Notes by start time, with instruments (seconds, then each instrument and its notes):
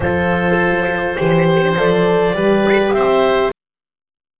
0.00 double bass F3, horn F4, oboe A4, clarinet C5
1.17 double bass E3, horn G4, oboe C5
1.74 double bass F3, horn A4, clarinet D5
2.32 double bass G3, horn G4, oboe B4
2.92 double bass C4, oboe C5, clarinet E5